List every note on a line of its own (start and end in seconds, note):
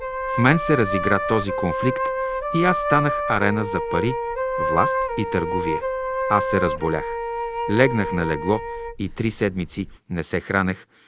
0.00 0.47 C5
0.47 1.44 D5
1.46 2.41 C5
2.41 3.38 D5
3.39 4.35 A#4
4.35 5.08 C5
5.08 5.80 A#4
5.81 6.77 C5
6.79 8.97 A#4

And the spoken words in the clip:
В мен се разигра този конфликт и аз станах арена за пари, власт и търговия. Аз се разболях. Легнах на легло и три седмици не се хранех